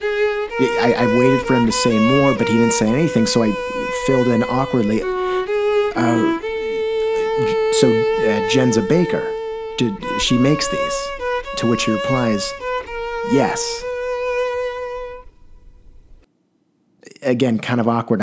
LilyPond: \new Staff \with { instrumentName = "violin" } { \time 4/4 \tempo 4 = 126 gis'4 ais'4 b'4 ais'8 b'8 | cis''4 ais'4 b'2~ | b'2~ b'8 fis'4 gis'8~ | gis'8 e'4 a'2~ a'8~ |
a'1~ | a'4 b'8 cis''2 b'8 | cis''2~ cis''8 b'8 ais'4~ | ais'4 b'2. | }